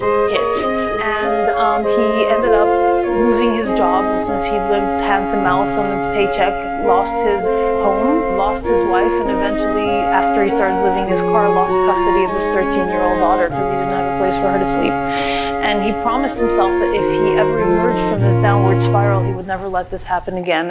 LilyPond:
<<
  \new Staff \with { instrumentName = "flute" } { \time 4/4 \tempo 4 = 99 dis''2 f''4 dis''4 | f''4 cis''4 dis''4 f''4~ | f''1~ | f''2~ f''16 cis''4 dis''8.~ |
dis''16 f''4 fis''4 gis''4 ais''8.~ | ais''16 gis''4. fis''8 f''4.~ f''16~ | f''2. dis''8 cis''8 | c''2 ais'2 | }
  \new Staff \with { instrumentName = "saxophone" } { \time 4/4 c''8 cis''8 dis''4. cis''8 c''4~ | c''4 ais'4 gis'2~ | gis'2.~ gis'16 ais'8.~ | ais'16 c''2 ais'4. gis'16~ |
gis'4~ gis'16 ais'4 cis''4.~ cis''16~ | cis''4~ cis''16 c''4 gis'4.~ gis'16~ | gis'2. ais'4~ | ais'4 a'4 f'2 | }
  \new Staff \with { instrumentName = "viola" } { \time 4/4 gis'1 | f'2 dis'4 cis'4~ | cis'1~ | cis'16 c'2 f'4 dis'8.~ |
dis'16 cis'2 gis'4 fis'8 f'16~ | f'16 dis'8 cis'8 dis'4 cis'4.~ cis'16~ | cis'2~ cis'8 dis'8 f'4 | fis'4 f'8 dis'8 cis'2 | }
  \new Staff \with { instrumentName = "tuba" } { \time 4/4 gis8 ais8 c'8 gis8 cis'4 gis4 | a4 ais4 c'4 cis'4~ | cis'4 cis4~ cis16 cis'4 ais8.~ | ais16 a2 ais4 c'8.~ |
c'16 cis'4 ais4 f4 fis8.~ | fis16 gis2 cis4.~ cis16~ | cis4 cis'2 ais4 | dis4 f4 ais,2 | }
>>